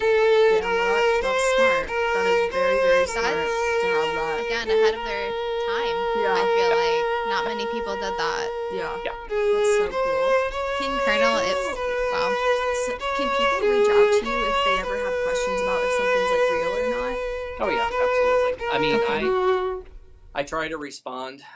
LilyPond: \new Staff \with { instrumentName = "violin" } { \time 4/4 \tempo 4 = 97 a'4 ais'4 c''4 ais'4 | c''4 ais'2~ ais'8 a'8 | ais'1~ | ais'2. gis'4 |
c''4 cis''2 b'4~ | b'4 cis''4 gis'4 cis''4 | b'1~ | b'8 ais'8 b'4 ais'4 fis'4 | }